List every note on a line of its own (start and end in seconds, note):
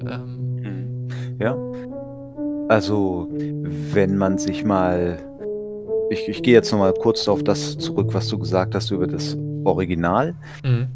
0.00 1.41 B2
1.43 1.90 B3
1.90 2.35 C#4
2.35 3.29 D4
3.29 4.23 D3
4.23 4.92 D4
4.92 5.38 C#4
5.39 5.86 G#3
5.87 6.34 A3
6.35 6.58 E3
6.58 6.80 G#3
6.80 7.27 A3
7.28 7.75 D3
7.78 7.97 E3
7.97 8.91 A2
8.91 9.85 D3